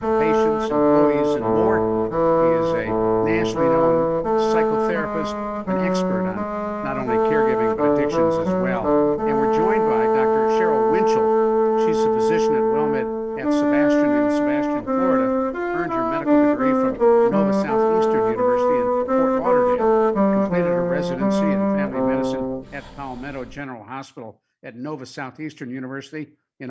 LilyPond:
\new Staff \with { instrumentName = "bassoon" } { \time 4/4 \tempo 4 = 85 a4 d4 a,4 e4 | a,4 e4 a4 gis4 | fis4 gis4 a4 d8 e8 | fis8 d8 a2.~ |
a2. d'4~ | d'4 c'4 f'8 e'8 d'8 c'8 | ais8 g8 a4 b4 c'8 b8 | a8 g8 f4 g4 c4 | }